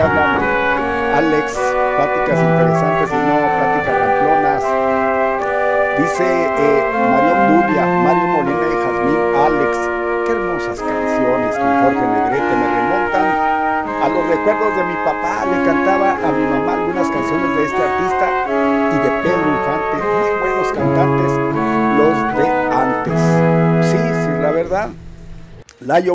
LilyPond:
<<
  \new Staff \with { instrumentName = "flute" } { \time 4/4 \tempo 4 = 78 fis''2 d''4 e''4 | fis''4 g''4 e''4 d''4 | e''4 f''4 a''4 d''4~ | d''2 dis''4 f''8 fis''8 |
gis''4 g''4 gis''2~ | gis''2. fis''4 | e''4 dis''2 cis''4 | fis''2 e''2 | }
  \new Staff \with { instrumentName = "trumpet" } { \time 4/4 ais'8 b'8 cis''4 b'4. cis''8 | d''2 c''4 d''4 | c''2. ais'4~ | ais'2 gis'2 |
ais'2 c''2 | cis''4 gis'4 cis''4. c''8 | cis''2 c''4 gis'4 | cis''4 b'8 a'8 gis'2 | }
  \new Staff \with { instrumentName = "saxophone" } { \time 4/4 cis'2 fis'4 g'4 | a'4 g'2.~ | g'4 c'4 f'2~ | f'2 dis'4 cis'8 dis'8 |
f'4 dis'2. | f'4 dis'4 e'4 fis'4 | gis'4 a'4 gis'8 fis'8 e'4~ | e'4 dis'4 b2 | }
  \new Staff \with { instrumentName = "double bass" } { \time 4/4 fis8 gis8 ais4 b4 e4 | d'8 c'8 b4 c'4 b4 | c'8 ais8 a8 g8 f4 ais4~ | ais2 c'4 cis'4 |
d'4 dis'4 gis2 | cis'4 c'4 cis'16 gis16 cis'8 dis'4 | cis'4 fis4 gis4 cis4 | a4 b4 e2 | }
>>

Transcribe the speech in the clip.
hablan Alex, pláticas interesantes y no pláticas ramplonas. Dice eh, Mario Obdulia, Mario Molina y Jazmín Alex. Qué hermosas canciones con Jorge Negrete. Me remontan a los recuerdos de mi papá. Le cantaba a mi mamá algunas canciones de este artista y de Pedro Infante. Muy buenos cantantes los de antes. Sí, sí es la verdad. Layo